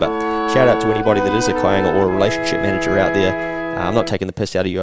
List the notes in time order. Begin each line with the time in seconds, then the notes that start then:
0.00 A3 E4 C#5 F#5
1.02 B3 D#4 B4
1.53 A4
2.05 E3 E4 G#4 E5